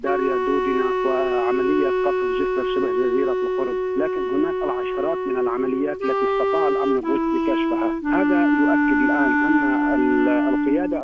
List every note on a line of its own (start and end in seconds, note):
0.03 5.99 F#4
5.99 6.99 G4
7.01 8.01 E4
8.01 11.01 D4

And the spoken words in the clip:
داريا دودينا وعملية قصف جسر شبه جزيرة القرب، لكن هناك العشرات من العمليات التي استطاع الأمن الروسي كشفها، هذا يؤكد الآن أن القيادة